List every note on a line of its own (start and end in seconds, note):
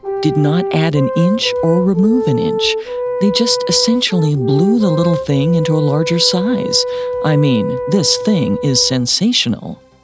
0.03 0.93 G4
0.93 1.41 C5
1.42 1.90 B4
1.93 2.85 A4
2.85 4.05 B4
4.09 4.33 A4
4.34 4.78 G4
4.78 5.26 C5
5.28 9.12 B4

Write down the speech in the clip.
did not add an inch or remove an inch. They just essentially blew the little thing into a larger size. I mean, this thing is sensational.